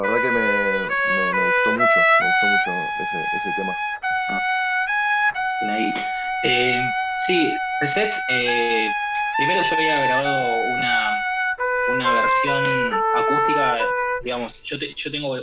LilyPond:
\new Staff \with { instrumentName = "trumpet" } { \time 4/4 \tempo 4 = 135 b'2 cis''4 b'4 | e''4 fis''4 gis''2~ | gis''4 fis''2 gis''4 | fis''1~ |
fis''2. gis''4~ | gis''4 a''2 fis''4~ | fis''2 b'4 c''4 | b'4 a'2 b'4 | }